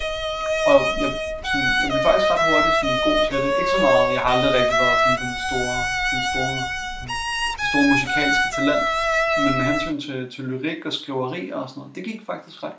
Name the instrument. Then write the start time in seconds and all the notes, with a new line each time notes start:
violin
0.00 D#5
1.43 F#5
1.89 D#5
2.36 E5
2.82 D#5
3.31 C#5
4.27 D#5
4.70 E5
5.17 F#5
7.08 A#5
7.58 G#5
8.06 F#5
8.52 E5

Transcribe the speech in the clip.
og jeg, sådan, jeg blev faktisk ret hurtigt sådan god til det. Ikke så meget, jeg har aldrig rigtig været sådan den store, den store, øh, det store musikalske talent, men med hensyn til, til lyrik og skriveri og sådan noget, det gik faktisk ret